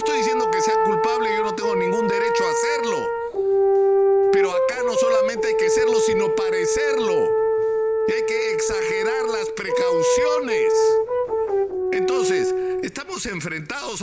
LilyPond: \new Staff \with { instrumentName = "horn" } { \time 4/4 \tempo 4 = 149 a'1 | ais'1~ | ais'16 g'2. c''8 b'16~ | b'16 c''4 a'2~ a'8.~ |
a'1~ | a'1 | b'2 a'4. b'8 | a'8 g'8 fis'2. | }